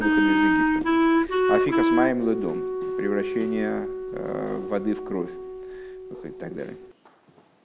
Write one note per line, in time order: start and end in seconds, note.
0.00 0.83 D#4
0.83 1.25 E4
1.28 1.68 F#4
1.68 2.10 E4
2.10 6.92 F#4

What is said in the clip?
выхода из Египта. Афиха с маем ледом. Превращение э, воды в кровь. И так далее.